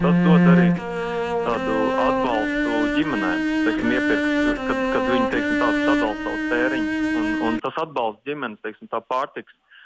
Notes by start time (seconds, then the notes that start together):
0.00 F3
0.77 A#3
1.55 C4
2.29 D4
3.02 D#4
3.81 D4
4.56 C4
5.33 D4
6.07 D#4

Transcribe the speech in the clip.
Tas dod arī tādu atbalstu ģimenēm, teiksim, iepirkt, kad, kad viņi teiksim, sadala savus tēriņus. Un, un tas atbalsts ģimenes teiksim, pārtiks,